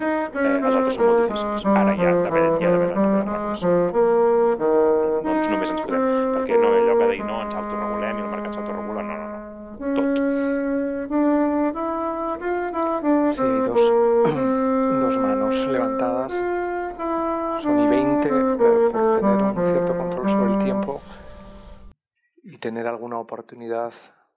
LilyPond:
\new Staff \with { instrumentName = "bassoon" } { \time 4/4 \tempo 4 = 92 dis'8 cis'8 c'8 ais8 gis8 g8 f8 e8 | f8 g8 gis8 f8 ais4 dis4 | dis'4 c'4 ais4 gis4~ | gis2. cis'4~ |
cis'4 d'4 e'4 f'8 e'8 | d'8 c'8 ais4 c'2~ | c'4 f'4 e'4 d'4 | c'8 ais8 a8 g8 f4 g4 | }